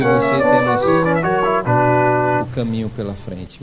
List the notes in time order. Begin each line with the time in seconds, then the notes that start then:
0.00 A#3 C#4 C#5 F#5
0.21 E5
0.38 B3 D4 D5
0.63 F#4 B4
0.81 E3 G4 C#5
1.04 C#4 D5
1.14 E5
1.22 F#3 F#4 A#4 C#5
1.44 E4
1.64 B2 D4 F#4 B4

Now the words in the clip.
e você temos o caminho pela frente.